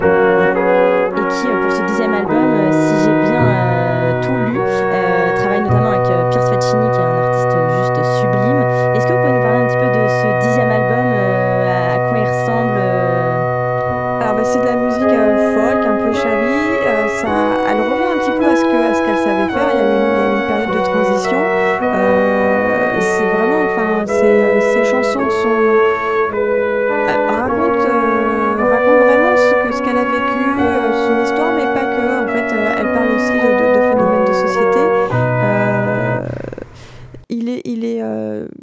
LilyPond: <<
  \new Staff \with { instrumentName = "trumpet" } { \time 4/4 \tempo 4 = 53 fis'8 gis'8 ais'4 b'2 | cis''4 dis''2.~ | dis''1~ | dis''2~ dis''16 e''4 fis''8.~ |
fis''16 gis''4 fis''4. e''8 dis''8.~ | dis''4~ dis''16 e''4 cis''4 b'8.~ | b'16 cis''4 d''4 cis''8. fis''4~ | fis''8 e''8 dis''4 cis''4 b'4 | }
  \new Staff \with { instrumentName = "horn" } { \time 4/4 cis'4 fis'2. | ais'4 b'2.~ | b'1~ | b'4~ b'16 dis''4 cis''4 b'8.~ |
b'4~ b'16 cis''4 b'8 ais'8 b'8.~ | b'16 a'4 b'4 a'4 b'8.~ | b'16 fis'2.~ fis'8.~ | fis'1 | }
  \new Staff \with { instrumentName = "trombone" } { \time 4/4 ais8 b8 cis'4 dis'2 | fis'1~ | fis'1~ | fis'4~ fis'16 gis'2 fis'8.~ |
fis'16 e'4 cis'4 fis'4.~ fis'16~ | fis'4~ fis'16 e'2~ e'8 d'16~ | d'16 cis'4 b4 cis'4.~ cis'16~ | cis'4. b4 ais8 dis'4 | }
  \new Staff \with { instrumentName = "tuba" } { \time 4/4 fis2 dis4 b,4 | fis4 b,2.~ | b,1~ | b,16 b4 c'4 cis'4 dis'8.~ |
dis'16 e'4 ais4 fis4 b8.~ | b16 fis4 gis4 a4 gis8.~ | gis16 ais4 b4.~ b16 ais4~ | ais4 b4 fis4 b,4 | }
>>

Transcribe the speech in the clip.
voilà et qui, pour ce dixième album, si j'ai bien tout lu, travaille notamment avec Pierce Faccini, qui est un artiste juste sublime. Est-ce que vous pouvez nous parler un petit peu de ce dixième album, à, quoi il ressemble alors bah, c'est de la musique euh, folk, un peu shabby. Euh, ça, elle revient un petit peu à ce qu'elle savait faire. Il y a eu une, il y a une période de transition. Euh, c'est vraiment, enfin, ces chansons sont raconte raconte vraiment ce que ce qu'elle a vécu son histoire mais pas que en fait elle parle aussi de, de, de phénomènes de société il est il est